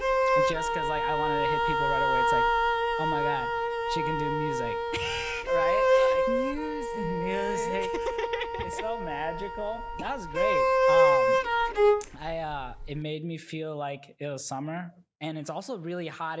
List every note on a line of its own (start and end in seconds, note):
0.00 0.53 C5
0.53 5.44 A#4
5.46 6.55 C5
6.55 10.35 A#4
10.35 11.43 C5
11.43 11.70 A#4
11.75 12.02 G#4